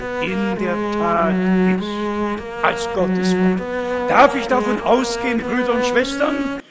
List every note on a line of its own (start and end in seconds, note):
0.00 0.28 B3
0.28 0.56 A#3
0.56 1.16 G#3
1.20 1.79 F#3
1.79 2.38 G#3
2.38 2.98 A#3
2.98 3.58 F#3
3.58 4.18 B3
4.21 4.50 A#3
4.50 4.78 G#3
4.78 5.38 A#3
5.41 5.99 B3
5.99 6.59 C#4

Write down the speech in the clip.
in der Tat ist, als Gottes Wort. Darf ich davon ausgehen, Brüder und Schwestern,